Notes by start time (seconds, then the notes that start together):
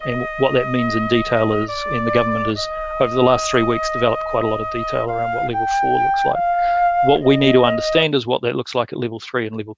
0.00 D#5
1.67 D5
2.54 D#5
5.07 F5
5.52 G5
6.33 F5
7.20 D#5